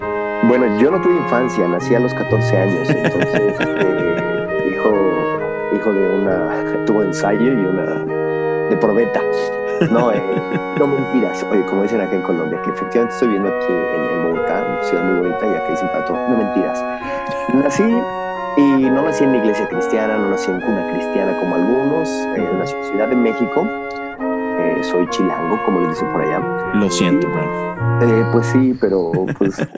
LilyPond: <<
  \new Staff \with { instrumentName = "trumpet" } { \time 4/4 \tempo 4 = 67 c''4 cis''4 dis''2 | ais'4 dis''8 cis''8 b'4 ais'4~ | ais'4 dis''2 fis''4~ | fis''2 cis''4 dis''4 |
f''4 fis''4 gis''2 | ais''4 gis''4 fis''4 gis''4~ | gis''4 f''2 dis''4 | cis''4 c''8 ais'8 c''4 ais'4 | }
  \new Staff \with { instrumentName = "horn" } { \time 4/4 gis'2~ gis'8 g'8 gis'4 | g'8 gis'8 ais'4. gis'4. | g'2 gis'4 ais'4~ | ais'2. b'4~ |
b'4 cis''4 dis''4 cis''4~ | cis''4 b'4 ais'4 gis'4~ | gis'2. a'4 | ais'2 a'4 f'4 | }
  \new Staff \with { instrumentName = "trombone" } { \time 4/4 dis'4 f'4 dis'2~ | dis'1~ | dis'4 ais4 b4 cis'4~ | cis'2 fis'2 |
gis'4 fis'2 f'4 | fis'8 f'8 dis'4 cis'4 dis'4~ | dis'4 cis'2 dis'4 | f'4 fis'4 c'8 dis'8 cis'4 | }
  \new Staff \with { instrumentName = "tuba" } { \time 4/4 gis4 f4 c8 ais,8 c8 cis8 | dis8 f8 g8 dis8 gis4 dis4~ | dis2 gis4 fis4~ | fis2. b4 |
ais8 gis8 ais4 b4 cis'4 | fis4 gis4 ais4 b4 | c'4 cis'2 c'4 | ais4 dis8 f16 fis16 f4 ais,4 | }
>>